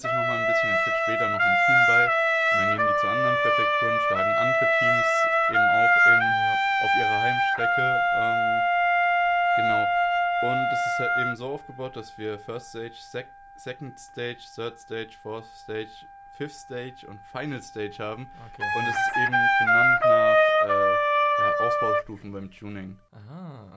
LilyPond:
\new Staff \with { instrumentName = "trumpet" } { \time 4/4 \tempo 4 = 87 e''2 f''4 e''4 | d''2 e''2 | f''4 g''2 f''4~ | f''1~ |
f''8 g''2.~ g''8~ | g''1~ | g''2. gis''8 g''16 gis''16 | g''8 f''8 dis''4 d''2 | }